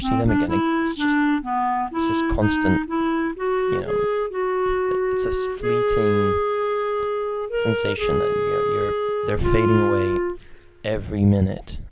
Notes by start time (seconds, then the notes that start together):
0.00 C4
0.25 D4
0.47 E4
0.96 D4
1.42 B3
1.91 E4
2.37 D#4
2.86 E4
3.36 F#4
3.83 G#4
4.30 F#4
5.59 G#4
7.49 A#4
7.97 G#4
9.40 F4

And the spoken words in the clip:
see them again. It's just it's just constant, you know. It's a fleeting sensation that you know you're they're fading away every minute.